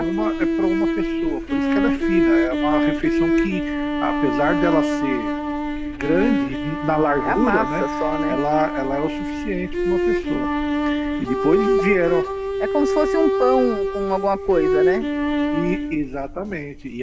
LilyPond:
\new Staff \with { instrumentName = "viola" } { \time 4/4 \tempo 4 = 120 e'2. cis'4 | e'4 d'4 e'4 d'4~ | d'1 | cis'4 d'2.~ |
d'2.~ d'8 f'8~ | f'8 d'2 g'4. | fis'8 g'2.~ g'8~ | g'4 fis'4 d'2 | }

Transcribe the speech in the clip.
Ah, uma é para uma pessoa. Por isso que ela é fina. É uma refeição que, apesar dela ser grande na É largura, massa né? só, né? Ela, ela é o suficiente para uma pessoa. E depois vieram É como se fosse um pão com alguma coisa, né? E exatamente, e